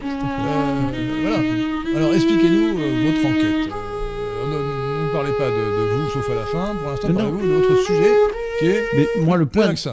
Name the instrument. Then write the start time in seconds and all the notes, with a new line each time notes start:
viola
0.01 C#4
0.92 D#4
1.84 E4
2.77 D#4
3.70 G#4
7.40 F#4
7.84 G#4
8.33 A#4